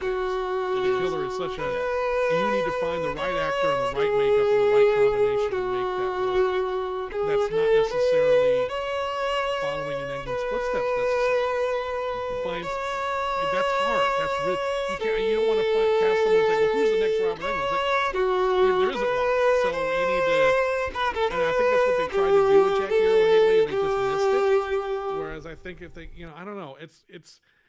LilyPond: \new Staff \with { instrumentName = "violin" } { \time 4/4 \tempo 4 = 76 fis'2 b'2 | cis''4 gis'2 fis'4~ | fis'4 gis'8 a'8 b'4 cis''4~ | cis''4 b'2. |
cis''2. a'4~ | a'2 cis''4 fis'4 | b'4 c''4. b'16 a'16 b'4 | g'4 a'4 g'2 | }